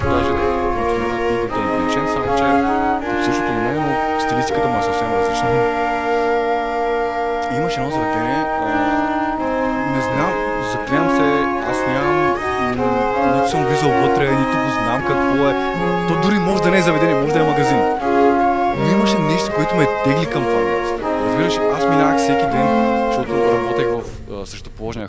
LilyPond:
<<
  \new Staff \with { instrumentName = "flute" } { \time 4/4 \tempo 4 = 80 cis''2 dis''4 f''8 fis''8 | gis''4 g''4 f''2~ | f''2~ f''8 g''4.~ | g''8 gis''2.~ gis''8~ |
gis''4 fis''8 f''8 fis''4 gis''4~ | gis''2 dis''4 fis''4 | f''4 dis''2 cis''4 | dis''4 f''2 cis''4 | }
  \new Staff \with { instrumentName = "viola" } { \time 4/4 gis'4 ais'4 gis'2 | ais'1~ | ais'1~ | ais'8 c''2 cis''4 c''8 |
cis''8 dis''8 c''4 ais'4 dis''4 | cis''2 c''4 ais'4 | gis'8 cis''4. c''4 ais'4 | gis'4. ais'8 c''4 ais'4 | }
  \new Staff \with { instrumentName = "saxophone" } { \time 4/4 f'2 dis'4 cis'8 dis'8 | f'4 dis'4 d'2~ | d'2~ d'8 dis'4.~ | dis'2~ dis'8 f'4 dis'8 |
f'8 fis'8 gis'4 fis'8 f'8 dis'4 | f'8 fis'8 gis'2 cis'8 dis'8 | f'4 ais'4 gis'4 f'4 | dis'4 cis'4 c'4 f'4 | }
  \new Staff \with { instrumentName = "double bass" } { \time 4/4 cis'8 c'8 ais4 c'4 cis'4 | d'4 dis'4 ais2~ | ais2~ ais8 dis'4 d'8~ | d'8 c'4 gis4 cis'4 fis'8 |
f'8 dis'8 c'8 cis'8 dis'8 cis'8 c'4 | cis'4 f8 fis8 gis4 ais8 c'8 | cis'4 g4 gis4 ais4 | c'4 cis'4 a4 ais4 | }
>>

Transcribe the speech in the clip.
даже функционира и до ден днешен, само че под същото име, но стилистиката му е съвсем различна. Имаше едно заведение, а, не знам, заклевам се, аз нямам, м- нито съм влизал вътре, нито го знам какво е. То дори може да не е заведение, може да е магазин. Но имаше нещо, което ме тегли към това място. Разбираш, аз минах всеки ден, защото работех в а, срещуположния